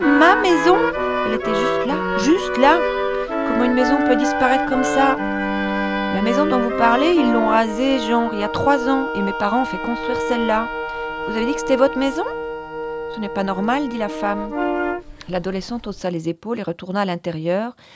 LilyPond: <<
  \new Staff \with { instrumentName = "flute" } { \time 4/4 \tempo 4 = 128 b'4. cis''8 d''4 e''4 | cis''4 d''2 e''4 | fis''4 g''4 fis''4 g''4~ | g''4~ g''16 d''4 dis''4 f''8.~ |
f''16 g''2.~ g''8.~ | g''1~ | g''1~ | g''2. f''4 | }
  \new Staff \with { instrumentName = "oboe" } { \time 4/4 fis'4 gis'8 ais'8 b'4 cis''4 | ais'4 b'2 a'4~ | a'4 b'4 c''4 b'4~ | b'2~ b'16 c''4 ais'8.~ |
ais'1~ | ais'1~ | ais'1~ | ais'1 | }
  \new Staff \with { instrumentName = "clarinet" } { \time 4/4 dis'4 e'4 fis'4 g'4 | fis'2 g'4 e'4 | d'1~ | d'4~ d'16 g'2 f'8.~ |
f'16 dis'2.~ dis'8.~ | dis'1~ | dis'1~ | dis'2. f'4 | }
  \new Staff \with { instrumentName = "bassoon" } { \time 4/4 b4 e4 b,4 e4 | fis4 b2 cis'4 | d'2 d4 g4~ | g2~ g16 c'4 d'8.~ |
d'16 dis'2 dis4.~ dis16~ | dis1~ | dis1~ | dis2 dis'4 d'4 | }
>>